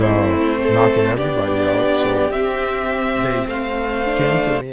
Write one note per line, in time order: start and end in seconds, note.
0.00 1.17 A3
0.00 1.17 C4
0.00 0.58 E4
0.00 1.15 C5
0.62 1.16 A4
1.16 2.30 B3
1.16 2.32 D4
1.16 3.47 G4
1.16 2.31 D5
2.30 3.45 C4
2.30 4.05 C4
2.30 3.46 E5
3.46 4.61 A3
3.46 4.61 C5
3.46 4.61 F5
4.05 4.61 D4